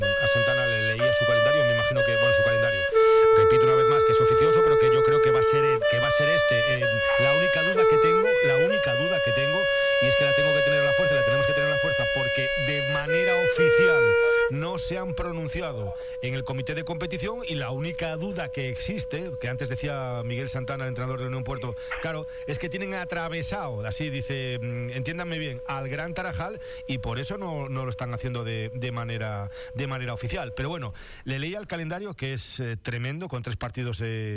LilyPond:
\new Staff \with { instrumentName = "clarinet" } { \time 4/4 \tempo 4 = 62 cis''4 d''4 cis''4 a'4~ | a'2 d''4 cis''4 | a'8 b'8 cis''2.~ | cis''4. b'8 ais'4 b'4~ |
b'1~ | b'1~ | b'1~ | b'1 | }